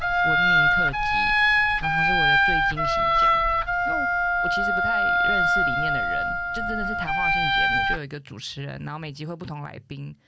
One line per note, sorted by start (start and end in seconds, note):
0.00 0.91 F5
0.93 1.82 G#5
1.82 2.73 G5
2.76 3.65 E5
3.65 7.06 F5
7.06 7.97 G5